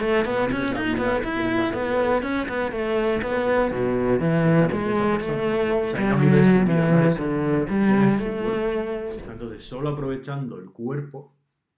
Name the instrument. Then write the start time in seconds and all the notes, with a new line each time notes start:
cello
0.00 A3
0.25 B3
0.51 C#4
0.75 D#4
0.97 B3
1.23 E4
1.73 B3
2.22 C#4
2.48 B3
2.71 A3
3.22 B3
3.71 B2
4.19 E3
4.71 G#3
5.20 A3
5.97 G3
6.17 F#3
6.67 E3
7.17 D3
7.69 G3
8.18 A3